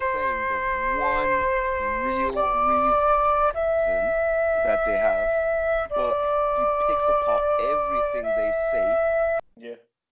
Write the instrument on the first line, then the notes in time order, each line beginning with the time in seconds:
flute
0.00 C5
2.35 D5
3.53 E5
5.89 D5
8.22 E5